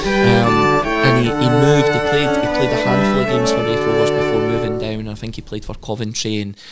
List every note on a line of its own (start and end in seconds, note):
0.00 0.44 G3
0.00 0.40 G4
0.00 0.43 B4
0.00 0.44 G5
0.43 0.84 D3
0.43 0.81 F#4
0.43 0.83 D5
0.43 0.83 A5
0.81 1.24 A3
0.81 1.22 E4
0.81 1.24 C#5
0.81 1.23 G5
1.23 2.05 D3
1.23 3.24 D4
1.23 2.44 A4
1.23 2.84 F#5
2.05 2.25 D4
2.25 2.45 C#4
2.44 2.66 B3
2.44 3.25 B4
2.66 2.84 A3
2.84 3.24 G3
2.84 3.44 E5
3.24 3.63 A3
3.24 3.64 C#4
3.24 4.88 A4
3.44 4.85 D5
3.63 4.84 D3
3.63 4.90 F#4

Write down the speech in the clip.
Um, and he, he moved. He played he played a handful of games for Raith Rovers before moving down. I think he played for Coventry and,